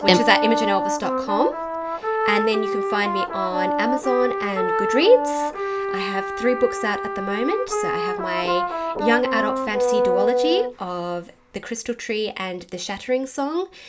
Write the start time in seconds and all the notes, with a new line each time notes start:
0.00 D4
1.01 C4
1.26 D4
1.51 E4
2.02 A4
2.51 G4
3.03 F4
3.29 E4
3.51 D4
4.03 G4
4.55 A4
5.03 D4
5.54 G4
7.70 G#4
8.19 E4
8.46 F4
8.70 E4
8.98 D4
9.22 C4
9.71 B3